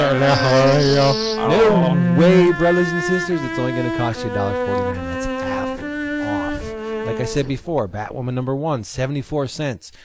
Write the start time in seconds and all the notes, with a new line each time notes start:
0.00 C4
0.86 A3
1.67 F3
2.48 F4
3.30 E4
4.14 B3
4.95 C4
5.80 D4
6.59 A3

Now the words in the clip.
No, no, Oh. no way, brothers and sisters. It's only going to cost you $1.49. That's half off. Like I said before, Batwoman number one, 74 cents.